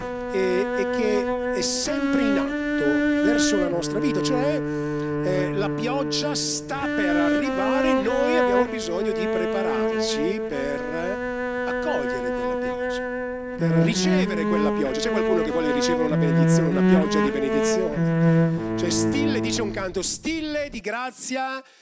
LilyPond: \new Staff \with { instrumentName = "cello" } { \time 4/4 \tempo 4 = 97 b2. cis'4 | d'2 d2~ | d2. d'4 | c'4 b4 a2~ |
a4 b2.~ | b2 e8 fis8 gis4 | a4 b4 e4 fis8 gis8 | a4 e4 a,2 | }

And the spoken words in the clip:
e, e, che è sempre in atto verso la nostra vita, cioè eh, la pioggia sta per arrivare, noi abbiamo bisogno di prepararci per accogliere quella pioggia, per ricevere quella pioggia. C'è qualcuno che vuole ricevere una benedizione, una pioggia di benedizione? Cioè, stille, dice un canto, stille di grazia